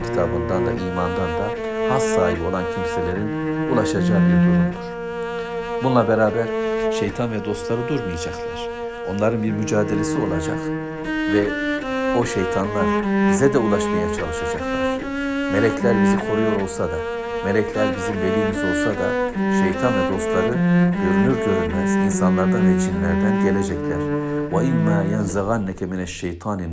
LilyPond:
\new Staff \with { instrumentName = "cello" } { \time 4/4 \tempo 4 = 76 ais,4 ais4 a4 ais4 | dis4 f4 ais2 | a4 ais2. | dis2 dis'8 d'8 c'8 ais8 |
gis8 g8 gis4 ais8 c'8 cis'4 | g8 a8 ais4. c'16 ais16 a8 d'8 | b8 g8 c'8 a8 f8 g8 a8 g8 | fis4 g4 d4 e4 | }